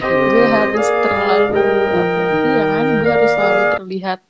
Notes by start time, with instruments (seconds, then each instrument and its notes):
0.00 tuba C4, trombone G4, horn C5, trumpet D#5
0.73 tuba A#3, trombone G#4, horn D5, trumpet F5
1.11 tuba G#3
1.51 tuba G3, trombone A#4, horn D#5, trumpet G5
1.92 tuba F3
2.29 tuba D#3
3.02 tuba A#3, horn D5, trumpet F5
3.40 trombone G#4